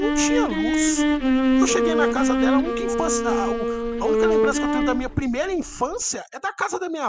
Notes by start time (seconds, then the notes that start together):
0.00 D4
0.50 D#4
0.96 D4
1.20 C4
1.68 A#3
2.16 C4
2.65 A#3
4.05 A3
4.53 D4